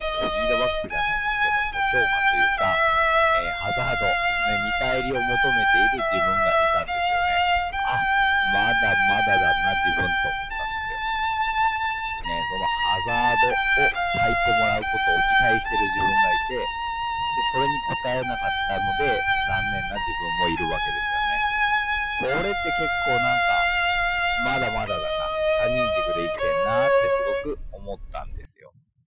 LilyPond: \new Staff \with { instrumentName = "violin" } { \time 4/4 \tempo 4 = 70 dis''4 gis''4 g''4 e''4 | f''2 g''4 e''4 | f''4 g''2.~ | g''16 a''2 ais''4 a''8 g''16~ |
g''16 f''4 g''4 a''4 ais''8.~ | ais''4~ ais''16 g''2 ais''8. | gis''2 f''2~ | f''4 dis''4.~ dis''16 cis''4~ cis''16 | }